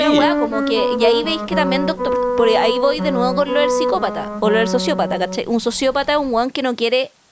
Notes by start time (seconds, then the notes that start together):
0.00 D4
0.49 C#4
0.73 B3
0.98 A#3
1.22 G#3
1.49 F#3
1.96 B3
2.97 F#3
3.45 B3
3.93 G#3
4.42 F#3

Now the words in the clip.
otra weá, como que, y ahí veis que también Doctor, por ahí voy de nuevo con lo del psicópata, o lo del sociópata, ¿cachai? Un sociópata es un weón que no quiere